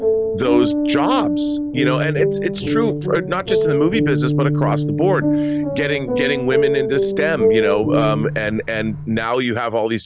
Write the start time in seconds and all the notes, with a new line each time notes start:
0.00 A3
0.44 D4
1.73 D3
2.16 G3
2.63 D3
3.03 F#3
3.47 A3
3.92 D3
5.21 D4
5.62 C#4
6.07 B3
6.50 A3
6.93 G3
7.38 A3
7.83 D3